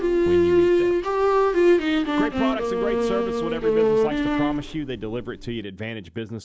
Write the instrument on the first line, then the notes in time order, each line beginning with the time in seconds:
viola
0.00 F4
1.03 G4
1.54 F4
1.79 D#4
2.05 D4
2.31 C4
2.58 A#3
3.62 A3
4.10 D4